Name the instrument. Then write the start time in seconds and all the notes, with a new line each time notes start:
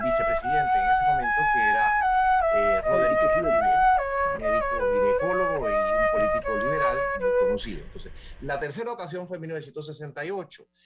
flute
0.00 E5
0.41 F#5
1.22 G#5
2.01 F#5
2.41 E5
2.82 D#5
3.42 E5
3.61 F#5
3.97 C#5
4.41 D#5
4.60 C#5
4.79 B4
5.18 C#5
5.61 D#5
6.43 C#5
7.19 B4